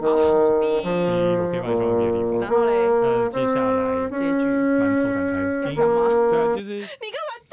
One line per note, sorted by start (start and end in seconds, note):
0.00 0.82 D#3
0.83 1.64 F3
1.64 2.46 A#2
2.48 3.31 A#3
3.32 4.10 C4
4.10 5.74 C#4
5.76 6.58 A#3